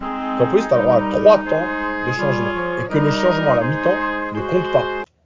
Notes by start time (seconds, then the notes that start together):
0.00 G#3 C4 D#4 G#4
0.70 G3 D#4 A#4
1.44 G#3 G#4 C5
2.15 G3 F4 C#5
2.54 F3
2.87 G3 D#4 A#4 D#5
3.60 G#3 G#4 C5
4.33 F#4 G#4 C5